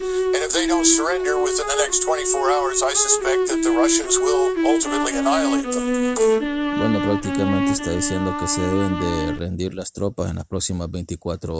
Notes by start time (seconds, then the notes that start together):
0.00 F#4
0.54 E4
1.07 F#4
1.60 G#4
1.88 F#4
2.94 G#4
3.21 F#4
3.49 E4
4.04 F#4
4.55 E4
4.84 D4
5.09 C#4
5.63 B3
6.16 A3
6.40 D4
7.23 C#4
7.77 D4